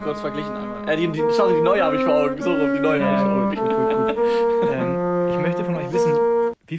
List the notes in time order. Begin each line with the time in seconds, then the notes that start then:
0.00 G#3
1.16 A#3
1.76 C4
2.39 C#4
2.98 G3
3.55 A3
4.14 A#3
4.77 F3
5.92 A#3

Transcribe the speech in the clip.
kurz verglichen einmal. Äh, die, die, sorry, die neue habe ich vor Augen. So rum, die neue habe ich Ja, vor Augen. gut, gut, gut, ähm, ich möchte von euch wissen, wie